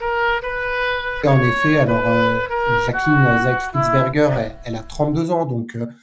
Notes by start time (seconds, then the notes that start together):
0.00 A#4
0.42 B4
1.26 C#5
1.87 B4
2.49 A#4
2.92 F#4
3.72 E4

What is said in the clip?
En effet, alors euh, Jacqueline Zeitfritzberger, elle, elle, a 32 ans, donc